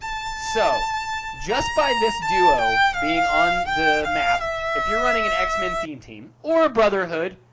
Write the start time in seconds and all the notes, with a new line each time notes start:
0.01 A5
1.49 A#5
2.22 A5
2.58 G5
2.93 F5
3.66 G5
4.04 F5
4.40 E5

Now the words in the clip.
So, just by this duo being on the map, if you're running an X Men theme team or a Brotherhood